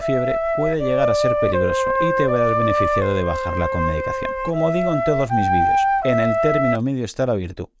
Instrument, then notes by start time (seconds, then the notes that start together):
flute
0.00 E5
0.78 D5
1.52 C5
2.27 D5
3.01 C5
4.51 E5
5.28 G5
6.02 E5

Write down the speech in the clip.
fiebre, puede llegar a ser peligroso y te verás beneficiado de bajarla con medicación. Como digo en todos mis vídeos, en el término medio está la virtud.